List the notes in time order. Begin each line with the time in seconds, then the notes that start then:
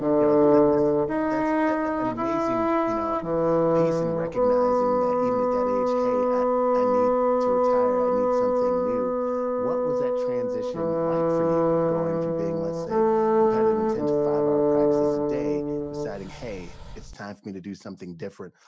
0.00 D3
1.08 D#4
2.16 E4
3.22 E3
4.32 B3
10.73 E3
12.88 A3
13.95 D3